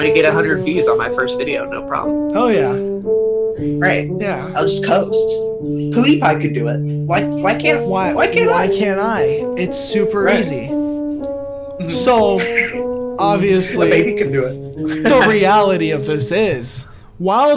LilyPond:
\new Staff \with { instrumentName = "tuba" } { \time 4/4 \tempo 4 = 118 a8 gis8 fis8 a8 b4 cis'4 | d'4 g4 a4 d4 | fis4 g4 a4 d4~ | d2 d'4 ais8. d'16 |
ais8 a16 ais16 g4 a8 b8 cis'8 a8 | b8 cis'8 d'4 cis'4. b8 | ais4 b4 e8 fis8 gis4 | cis4 dis4 gis2 | }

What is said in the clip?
gonna get hundred views on my first video, no problem. Oh yeah, Right. yeah. I'll just coast. PewDiePie could do it. Why? Why can't? Why? Why can't why I? can't I? It's super Right. easy. Mhm. So, obviously, baby can do it. the reality of this is while